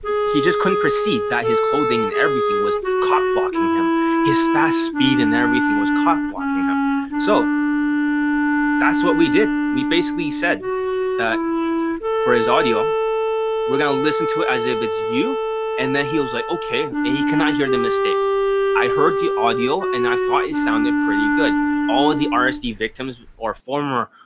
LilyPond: \new Staff \with { instrumentName = "clarinet" } { \time 4/4 \tempo 4 = 85 gis'2 a'4 gis'4 | fis'4 e'2 d'4~ | d'4 cis'4 d'2~ | d'2. fis'4 |
e'4 a'2.~ | a'1 | d'4 g'2. | fis'4 d'2. | }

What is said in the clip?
he just couldn't perceive that his clothing and everything was cock blocking him. His fast speed and everything was cock blocking him. So that's what we did. We basically said that for his audio, we're gonna listen to it as if it's you, and then he was like, okay, and he cannot hear the mistake. I heard the audio and I thought it sounded pretty good. All the RSD victims or former